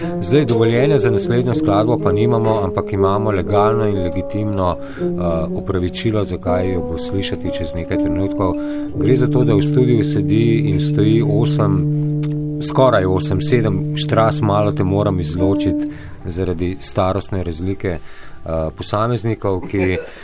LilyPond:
\new Staff \with { instrumentName = "tuba" } { \time 4/4 \tempo 4 = 121 f4 ais8 gis8 g8 f8 dis4 | gis2 g4 gis4 | cis'2 f4 fis4~ | fis4 b2 cis'4 |
d'2 d2~ | d1~ | d1~ | d2. d'4 | }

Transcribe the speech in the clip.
Zdaj, dovoljenja za naslednjo skladbo pa nimamo, ampak imamo legalno in legitimno uh, opravičilo, zakaj jo bo slišati čez nekaj trenutkov. Gre za to, da v studiu sedi in stoji osem, skoraj osem, sedem štras, malo te moram izločiti zaradi starostne razlike uh, posameznikov, ki